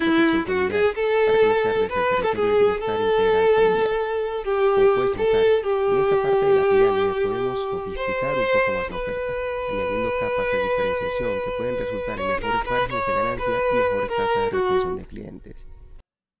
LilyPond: \new Staff \with { instrumentName = "violin" } { \time 4/4 \tempo 4 = 128 e'4 fis'8 gis'8 a'2 | b'8. a'16 gis'4 a'2~ | a'4. g'4. a'4 | g'1~ |
g'4 c''2 b'4~ | b'1~ | b'2 cis''8 ais'8 b'8 cis''8~ | cis''8 b'4. ais'4 fis'4 | }